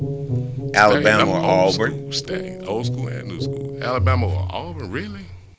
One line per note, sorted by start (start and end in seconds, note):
0.00 0.28 C#3
0.29 0.57 B2
0.57 0.85 C#3
0.85 1.13 D3
1.13 1.69 E3
1.69 2.25 C#3
2.28 2.81 F#3
2.81 3.38 B2
3.40 3.96 C#3
3.96 4.53 F#2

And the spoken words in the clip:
Alabama Stallions. or Auburn? School. Stallions. Old school and new school. Alabama or Auburn? Really?